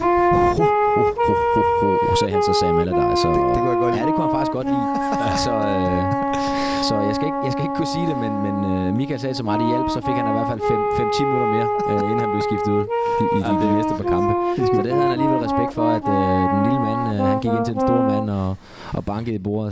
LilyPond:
\new Staff \with { instrumentName = "saxophone" } { \time 4/4 \tempo 4 = 105 f'4 gis'4 ais'2 | gis'4 f'2 dis'4 | cis'1~ | cis'1~ |
cis'8 dis'4 cis'4 gis'4.~ | gis'2~ gis'8 ais'4 dis'8~ | dis'8 f'4 fis'8 f'8 dis'8 cis'8 dis'8 | cis'2 c'8 ais8 c'4 | }